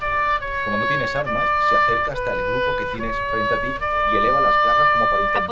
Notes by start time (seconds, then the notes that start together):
0.00 D5
0.40 C#5
1.25 D5
2.13 B4
2.98 C#5
3.80 D5